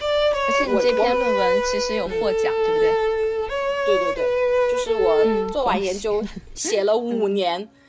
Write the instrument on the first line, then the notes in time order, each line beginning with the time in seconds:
violin
0.00 D5
0.33 C#5
0.66 B4
2.09 A4
3.49 C#5
4.15 B4
4.86 A4